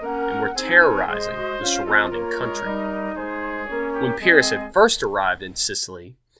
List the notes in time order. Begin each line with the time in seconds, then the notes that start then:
0.00 A#3 C#4 A#4 F#5
0.54 C4 D#4 G#4 G#5
0.80 A#4
1.04 G#3 G#4 C5 D#5
1.33 F#4
1.58 C#4 F4 F5
1.84 C4 A4 D#5
2.10 A#3 A#4 C#5
2.39 G#3
2.62 G3 D#4 D#5
3.15 G#3 G#4 C5
3.65 A#3 C#4 C#5
3.93 G4
4.18 G#3 C4 G#4 D#5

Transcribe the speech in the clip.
and were terrorizing the surrounding country. When Pyrrhus had first arrived in Sicily,